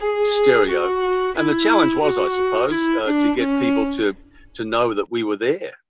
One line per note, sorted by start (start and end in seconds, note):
0.00 0.67 G#4
0.67 1.35 F#4
1.36 2.02 E4
2.02 2.69 F#4
2.70 3.03 E4
3.05 3.38 D4
3.38 4.05 C#4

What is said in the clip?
stereo. And the challenge was, I suppose, uh, to get people to to know that we were there